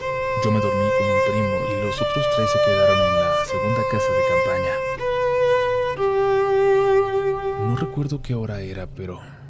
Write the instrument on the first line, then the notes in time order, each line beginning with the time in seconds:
violin
0.00 C5
1.97 D5
3.48 C5
4.99 B4
5.96 G4